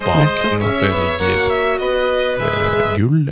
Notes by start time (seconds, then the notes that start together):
0.00 G#3 G#4 C5 D#5
0.59 C#4 C#5 E5
0.90 B3
1.18 A#3 F#4 F#5
1.49 E5
1.78 B3 B4 D#5
2.39 G#3 G#4 E5